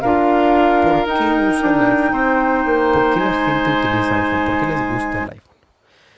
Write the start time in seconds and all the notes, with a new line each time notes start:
0.00 D4 F4 A#4 F5
1.06 D#4 G5
1.61 D4
2.12 C4 C5
2.65 A#3
3.15 G#3 G#5